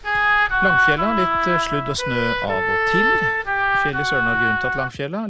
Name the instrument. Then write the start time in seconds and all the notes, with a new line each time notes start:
oboe
0.04 G#4
0.49 F#4
0.97 E4
1.98 B4
2.48 A4
3.45 G4
3.92 F#4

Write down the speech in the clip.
Langfjella litt sludd og snø av og til. Fjell i Sør-Norge unntatt Langfjella.